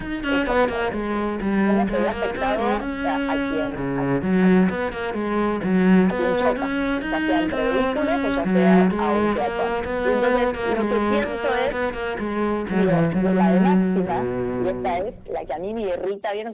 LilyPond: \new Staff \with { instrumentName = "cello" } { \time 4/4 \tempo 4 = 128 dis'8 cis'8 b8 ais8 gis4 g4 | gis8 ais8 c'8 gis8 cis'2 | cis4 fis4 b8 ais8 gis4 | fis4 b4 cis'4 dis'4 |
c'4 cis'4 fis4 gis4 | ais4 b4. ais8 gis4 | ais4 b8 ais8 gis4 fis8 e8 | fis2 b,2 | }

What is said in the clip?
eso, como de, cómo se ve afectado a, quien a, a, quien choca, ya sea entre vehículos o ya sea a un peatón. Y entonces lo que pienso es, digo, de la de máxima, y esta es la que a mí me irrita, vieron